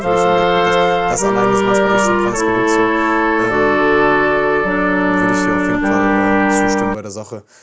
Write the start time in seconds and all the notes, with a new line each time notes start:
0.00 F3 A4 C5 F5
1.16 G3 G4 A#4 D5
2.03 F4
2.31 A3 E4 A4 C#5
3.48 D3 F#4 D5
4.63 F#3 D4
5.81 G3 G4 A#4